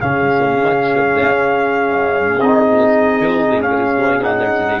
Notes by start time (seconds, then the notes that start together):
0.00 C#3 C#4 G#4 F5
1.21 C#4
2.40 C4 D#4 D#5
3.60 C#4 F5
4.20 D#4 F#5